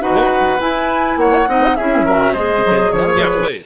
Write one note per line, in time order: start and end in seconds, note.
0.00 0.59 D#4
0.00 0.58 F#4
0.00 1.18 B4
0.00 0.60 F#5
0.59 1.47 E4
0.59 1.16 E4
0.59 1.18 G#5
1.16 1.45 A#3
1.16 1.49 C#5
1.16 1.75 F#5
1.47 1.76 C4
1.47 1.77 D#4
1.47 1.77 D#5
1.75 2.34 C#4
1.75 2.08 E4
1.75 2.05 G#4
1.75 2.33 E5
2.05 2.35 F#4
2.05 2.32 A#4
2.32 2.63 G#3
2.32 3.48 G#4
2.32 2.91 C5
2.32 2.91 D#5
2.65 2.91 F#3
2.91 3.48 F3
2.91 3.48 C#5
2.91 3.21 C#5
3.21 3.48 B4